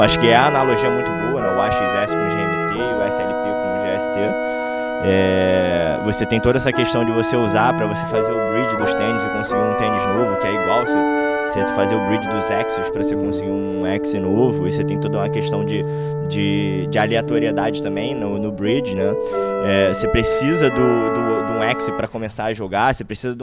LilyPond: <<
  \new Staff \with { instrumentName = "trumpet" } { \time 4/4 \tempo 4 = 87 b'2 dis''4 e''4 | fis''1~ | fis''4.~ fis''16 gis''2 e''16~ | e''8. fis''4 d''4 e''4 fis''16~ |
fis''8. g''2 fis''4~ fis''16~ | fis''1~ | fis''1 | e''1 | }
  \new Staff \with { instrumentName = "horn" } { \time 4/4 gis'2 b'2~ | b'1~ | b'2.~ b'8. cis''16~ | cis''4.~ cis''16 b'4. a'8.~ |
a'8. b'4 a'2~ a'16~ | a'1~ | a'2. b'4~ | b'4 a'2. | }
  \new Staff \with { instrumentName = "trombone" } { \time 4/4 e'2 fis'4 gis'4 | dis'1~ | dis'4.~ dis'16 e'2~ e'16~ | e'8. cis'4 fis'4 e'4 d'16~ |
d'4.~ d'16 e'4 d'4~ d'16~ | d'1~ | d'1~ | d'2 cis'2 | }
  \new Staff \with { instrumentName = "tuba" } { \time 4/4 e8 fis8 gis8 e8 b4 e4 | b1~ | b4.~ b16 e'4 e4 a16~ | a8. ais4 b4 cis'4 d'16~ |
d'8. b4 cis'4 d'4~ d'16~ | d'8. d2.~ d16~ | d4 d'4. cis'8 b8 a8 | g4 a2. | }
>>